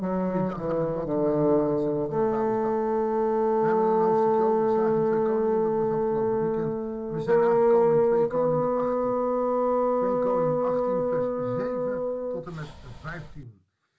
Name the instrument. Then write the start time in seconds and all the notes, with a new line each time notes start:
bassoon
0.00 F#3
0.57 E3
1.05 D3
2.09 A3
7.25 A#3
8.29 B3